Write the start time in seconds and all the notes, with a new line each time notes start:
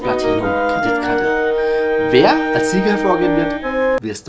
0.00 B3 D#4 F#4 D#5
0.22 A#3
0.39 G#3 B4 F5
0.80 A#3 D4 A#4
1.01 F#5
1.21 D#3 D#4
1.56 G5
2.77 D#4
3.19 D4
3.61 C4 C5 G#5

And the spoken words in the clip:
Platinum Kreditkarte. Wer als Sieger hervorgehen wird, wirst